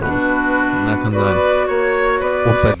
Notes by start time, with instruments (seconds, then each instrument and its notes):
0.00 bassoon B2, clarinet D4, oboe F#4, flute B4
1.10 bassoon B3, clarinet F#4, oboe B4, flute D5
1.67 bassoon A#3, flute C#5, oboe C#5
2.19 bassoon B3, oboe B4, flute D5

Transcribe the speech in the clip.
meine ich. Na, kann sein. Und bei